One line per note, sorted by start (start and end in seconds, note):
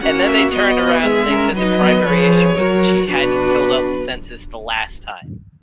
0.00 0.51 A#3
0.00 0.50 C#4
0.00 1.02 F#4
0.00 0.25 F#5
0.25 0.50 E5
0.50 1.26 B3
0.50 1.02 B3
0.50 1.00 D#5
1.00 1.51 G#3
1.00 1.28 G#4
1.00 1.51 E5
1.26 1.51 C#4
1.26 1.54 A#4
1.51 2.03 F#3
1.51 1.79 D#4
1.51 2.56 B4
1.51 2.04 D#5
1.79 2.04 B3
2.03 2.54 F3
2.03 2.57 G#4
2.03 3.07 C#5
2.56 3.08 F#3
2.56 3.07 F#4
2.56 3.07 A#4
3.07 4.12 B2
3.07 4.10 D4
3.07 4.09 F#4
3.07 4.11 B4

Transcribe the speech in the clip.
and then they turned around and they said the primary issue was that she hadn't filled out the census the last time,